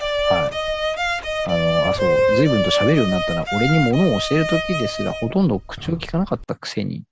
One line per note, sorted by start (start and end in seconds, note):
0.00 0.49 D5
0.51 0.96 D#5
0.96 1.21 F5
1.23 1.48 D#5
1.48 1.97 D5
1.97 2.45 C5
2.45 2.94 D5
2.94 3.43 D#5
3.46 3.92 F5
3.92 5.40 D#5